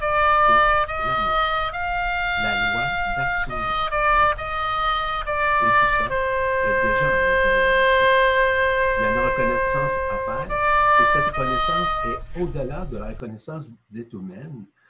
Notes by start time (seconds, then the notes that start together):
0.00 D5
0.87 D#5
1.72 F5
3.49 D#5
3.91 D5
4.38 D#5
5.26 D5
6.09 C5
10.49 D5
11.32 D#5